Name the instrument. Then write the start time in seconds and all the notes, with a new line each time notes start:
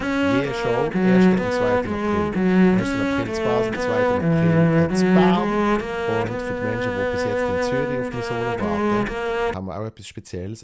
cello
0.00 C#4
0.44 A#3
0.93 F#3
1.37 B3
1.86 G#3
2.35 F#3
2.79 C#4
3.26 A3
3.75 B3
4.20 E3
4.89 F#3
5.35 G#3
5.80 A#3
6.27 B3
8.11 A#3
8.60 G#3
9.07 A#3